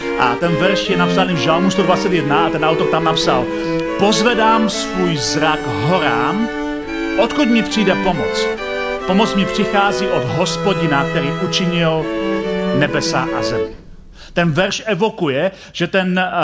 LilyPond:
<<
  \new Staff \with { instrumentName = "violin" } { \time 4/4 \tempo 4 = 140 ais'4 c''4 dis''4 cis''4~ | cis''4 b'2.~ | b'4 cis''4 d''4 e''4 | fis''1 |
g''4 fis''4 g''4 fis''4 | g''4 e''2 dis''4 | e''1 | cis''4 d''4 b'4 cis''4 | }
  \new Staff \with { instrumentName = "violin" } { \time 4/4 f'8 g'8 gis'4 a'4 f'4 | ais'4 gis'4 a'4 gis'8 a'8 | b'4. a'8 fis'4 a'4~ | a'1~ |
a'2 b'4 c''4 | d''4 c''2 b'4~ | b'1 | a'2 b'4. a'8 | }
  \new Staff \with { instrumentName = "viola" } { \time 4/4 cis'4 dis'4 c'4 cis'4 | dis'4. e'8 fis'4 e'4~ | e'2 d'4 cis'4 | d'1 |
e'4 d'2 a'4 | g'2 fis'2 | gis'1 | e'4 fis'4 e'2 | }
  \new Staff \with { instrumentName = "cello" } { \time 4/4 ais4 gis4 f4 ais8 gis8 | g4 gis4 dis4 e8 fis8 | gis8 e8 a4 b4 a4 | d'4 d2 d'4 |
cis'4 d'4 g4 a4 | b4 c'4 a4 b4 | e1 | a8 g8 fis4 gis8 e8 a4 | }
>>